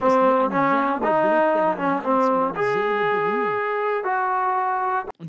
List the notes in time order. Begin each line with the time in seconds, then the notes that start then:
0.00 C4
0.50 C#4
1.03 D#4
1.77 C#4
2.03 C4
2.55 G#4
4.04 F#4